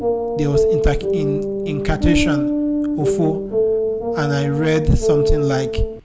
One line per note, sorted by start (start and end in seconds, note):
0.00 0.50 A#3
0.50 1.00 A3
1.01 2.00 G3
2.00 3.00 D4
3.00 3.50 G3
3.50 4.00 A3
4.00 5.00 A#3
5.00 6.00 A3